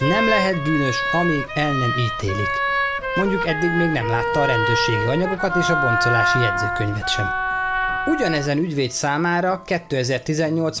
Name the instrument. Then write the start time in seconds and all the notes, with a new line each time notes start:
oboe
0.00 C5
0.52 C#5
1.47 D#5
2.27 C#5
3.01 C5
3.25 A#4
3.46 G#4
4.00 A#4
5.23 G#4
5.37 F#4
5.48 F4
7.00 F#4